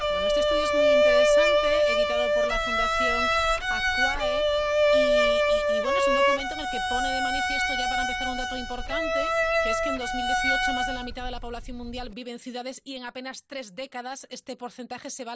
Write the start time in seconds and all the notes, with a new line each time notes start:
0.00 D5
2.49 E5
3.60 F#5
4.19 D5
5.84 C#5
6.38 F#5
8.89 E5
9.99 F#5